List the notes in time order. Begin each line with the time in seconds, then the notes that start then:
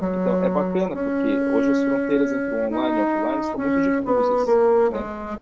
0.00 F#3
0.93 C#4
2.70 D#4
3.57 C#4
4.05 B3
4.45 A#3
4.92 G#3